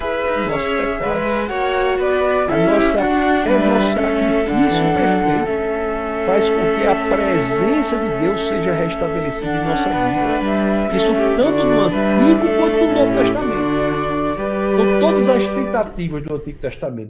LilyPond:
<<
  \new Staff \with { instrumentName = "flute" } { \time 4/4 \tempo 4 = 121 e''2. fis''4 | d''4 e''4 fis''4 e''4~ | e''4 fis''2 e''4~ | e''1~ |
e''2. fis''4~ | fis''4 e''2 d''4 | e''2. d''4~ | d''1 | }
  \new Staff \with { instrumentName = "violin" } { \time 4/4 b'4 cis''4 b'4 cis''4 | b'4 a'8 g'8 fis'4 b'4 | a'1~ | a'1~ |
a'1 | b'2 a'8 g'8 fis'4 | b'4 a'4. g'8 fis'4~ | fis'4 b'2. | }
  \new Staff \with { instrumentName = "viola" } { \time 4/4 gis'2. fis'4~ | fis'4 e'4 d'2 | cis'4 d'2 cis'4~ | cis'1~ |
cis'2. d'4~ | d'2 cis'4 d'4~ | d'2 cis'4 d'4~ | d'4 g'2. | }
  \new Staff \with { instrumentName = "cello" } { \time 4/4 e'8 dis'8 cis'4 gis4 ais4 | b4 cis'4 d'4 g4 | a4 d8 e8 fis8 d8 a4~ | a1~ |
a2. d'8 cis'8 | b8 a8 g4 a4 d4 | g4 a4 a,4 d4~ | d4 g2. | }
>>